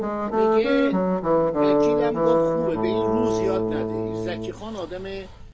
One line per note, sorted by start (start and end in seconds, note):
0.00 0.30 G#3
0.30 0.60 A3
0.63 0.91 C#4
0.91 1.21 F#3
1.22 1.52 E3
1.52 2.12 D3
2.13 2.72 E3
2.72 4.52 A2